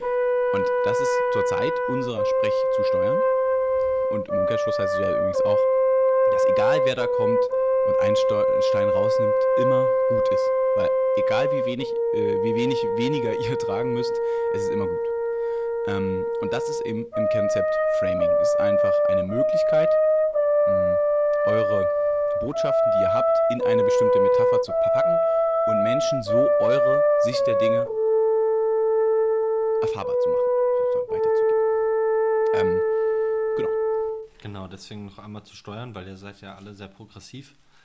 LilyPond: \new Staff \with { instrumentName = "horn" } { \time 4/4 \tempo 4 = 56 b'2 c''2 | d''4 c''4. b'8 c''4~ | c''2. ais'4~ | ais'1 |
dis''4 d''4 dis''4 d''4~ | d''4 e''4 b'4 e''4~ | e''8 d''4 cis''8 a'2 | b'4 a'2. | }